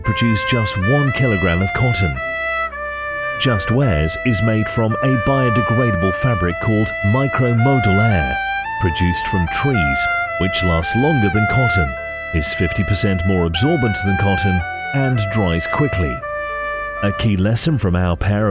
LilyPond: \new Staff \with { instrumentName = "trumpet" } { \time 4/4 \tempo 4 = 111 c''4. d''8 e''4 f''4 | e''4 d''2 e''4~ | e''4 d''2. | e''2 f''4 g''4 |
a''4. g''8 f''4 e''4 | g''4 f''4 e''2~ | e''4 fis''4 g''4 fis''4 | e''2 d''2 | }